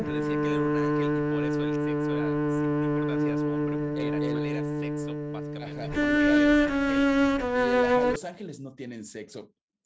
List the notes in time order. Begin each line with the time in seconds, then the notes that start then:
0.00 D3
5.95 D4
6.68 C#4
7.40 B3